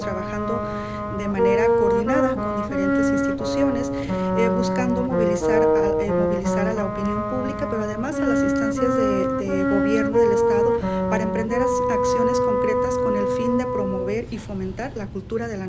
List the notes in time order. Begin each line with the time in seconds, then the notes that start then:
0.00 G#3
1.36 A#3
2.05 C4
2.35 G#3
2.68 C#4
3.37 C#3
4.07 F#3
5.09 F3
5.39 D#3
6.06 F3
6.43 F#3
6.74 G#3
8.10 C#4
8.75 C4
9.46 C#4
10.12 A#3
10.80 F#3
11.47 B3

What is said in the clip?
trabajando de manera coordinada con diferentes instituciones, eh, buscando movilizar a, movilizar a la opinión pública, pero además a las instancias de, gobierno del Estado para emprender acciones concretas con el fin de promover y fomentar la cultura de la